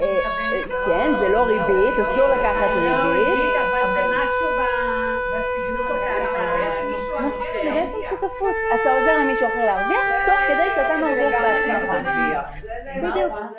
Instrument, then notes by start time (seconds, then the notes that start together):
oboe
0.00 C#5
0.69 B4
8.43 A4
9.75 G4
11.03 A4
12.04 G4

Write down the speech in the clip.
אה, מתכוונת? אה, כן, זה לא ריבית, אסור לקחת לא ריבית. ריבית, אבל זה משהו ב- בסגנון שאתה נכון, זה בעצם שותפות. אתה עוזר למישהו אחר להרוויח, תוך כדי שאתה מרוויח בעצמך. בדיוק.